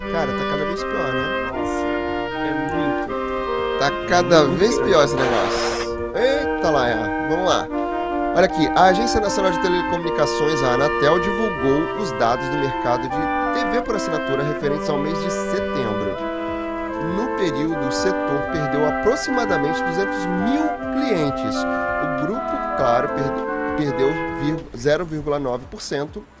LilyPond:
<<
  \new Staff \with { instrumentName = "flute" } { \time 4/4 \tempo 4 = 78 d''4 dis''4 f''4 g''4 | dis''2 d''2 | g''2 f''4 g''4 | a''4 ais''2. |
a''4 g''8 f''8 e''4 d''4~ | d''4 e''4 c''4 d''4 | e''4 g''4. f''8 e''4 | d''4 e''8 d''8 c''4 b'4 | }
  \new Staff \with { instrumentName = "oboe" } { \time 4/4 b'4 c''4 ais'2 | c''2 ais'2~ | ais'1 | c''4 d''2~ d''8 c''8~ |
c''4 d''4 c''4 b'4~ | b'2 a'4 g'4~ | g'1 | f'4 e'4. fis'8 gis'4 | }
  \new Staff \with { instrumentName = "clarinet" } { \time 4/4 g'2 f'4 dis'8 f'8 | g'4 f'2. | dis'2 f'4 dis'8 f'8 | dis'4 f'2 g'4 |
f'8 e'8 d'4 e'8 f'8 g'4~ | g'4 e'2 d'4 | c'4 d'8 c'8 d'4 c'4~ | c'4 b4 c'8 d'8 e'4 | }
  \new Staff \with { instrumentName = "bassoon" } { \time 4/4 g4 c'4 d'4 dis'8 d'8 | c'8 ais8 gis8 f8 ais4 ais,4 | dis4 dis'4 d'16 dis'16 d'8 dis'8 d'8 | c'4 ais2 e'4 |
f'4 b4 c'4 g4~ | g4 gis4 a4 b4 | c'4 b2 c'4~ | c'4 gis4 a4 e4 | }
>>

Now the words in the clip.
Cara, tá cada vez pior, né? Nossa, é muito. Tá cada muito vez grande. pior esse negócio. Eita lá, é. vamos lá. Olha aqui, a Agência Nacional de Telecomunicações, a Anatel, divulgou os dados do mercado de TV por assinatura referentes ao mês de setembro. No período, o setor perdeu aproximadamente 200 mil clientes. O grupo, claro, perde- perdeu vir- 0,9%